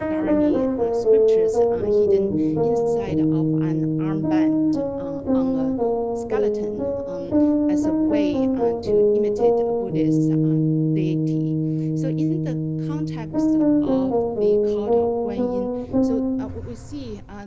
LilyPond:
\new Staff \with { instrumentName = "tuba" } { \time 4/4 \tempo 4 = 117 dis'8 d'8 c'8 ais8 a4 ais8 gis8 | g8 dis8 ais4 dis2~ | dis16 dis'4 cis'4 c'4 ais8.~ | ais16 gis4 cis'4 d'4 dis'8 d'16~ |
d'16 c'8 ais8 gis4 ais4 dis8.~ | dis1~ | dis2 dis'8 d'8 c'8 ais8 | gis4 ais4 b4 c'4 | }